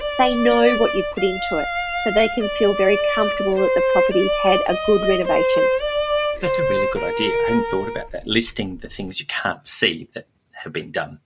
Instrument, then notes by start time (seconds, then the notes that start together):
violin
0.00 D5
1.16 F5
2.40 D5
3.56 C5
4.11 D5
4.68 D#5
5.24 C5
5.79 D5
6.41 C5
6.94 A#4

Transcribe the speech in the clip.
they know what you put into it. So they can feel very comfortable that the property's had a good renovation. That's a really good idea. I hadn't thought about that. Listing the things you can't see that have been done.